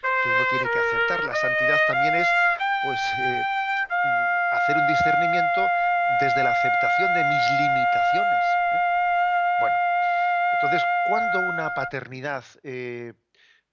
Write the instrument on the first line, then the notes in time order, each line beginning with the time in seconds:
trumpet
0.03 C5
0.64 A#4
1.31 D#5
1.92 F5
2.59 G5
3.89 F5